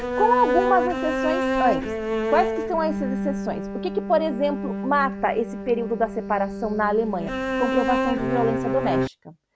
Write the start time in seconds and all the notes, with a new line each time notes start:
0.00 B3
0.90 C4
1.84 A3
2.72 G3
7.27 C4
8.17 C3